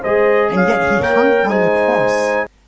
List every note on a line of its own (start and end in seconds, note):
0.00 0.51 G#3
0.00 1.02 G#4
0.00 0.49 C5
0.00 0.52 D#5
0.51 0.99 C#4
0.51 1.49 C#5
0.51 1.02 F5
0.99 1.47 A#3
0.99 1.49 A#4
0.99 1.49 G5
1.47 2.45 G#3
1.47 2.47 D#4
1.47 2.47 C5
1.47 2.47 G#5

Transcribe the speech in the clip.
and yet He hung on the cross